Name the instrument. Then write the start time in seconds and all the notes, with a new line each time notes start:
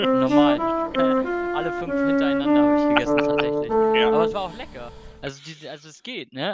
bassoon
0.00 C4
0.28 D4
0.57 E4
0.94 C4
1.23 F4
1.86 C#4
2.43 D4
3.03 D3
3.68 A3